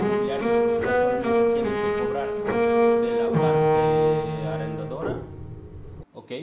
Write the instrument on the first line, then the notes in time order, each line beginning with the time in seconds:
double bass
0.00 G#3
0.40 A#3
0.84 B3
1.22 A#3
1.64 G#3
2.51 A#3
3.34 D#3